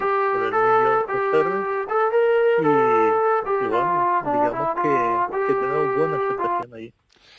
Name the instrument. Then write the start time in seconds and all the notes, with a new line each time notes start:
trombone
0.00 G4
0.51 A4
1.08 G4
1.89 A4
2.11 A#4
2.63 A4
3.45 G4
3.72 F4
4.24 D4
4.51 E4
4.76 F4
5.32 G4
6.38 F4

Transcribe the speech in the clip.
por el New York Observer y, y bueno, digamos que, que tenemos buena aceptación ahí.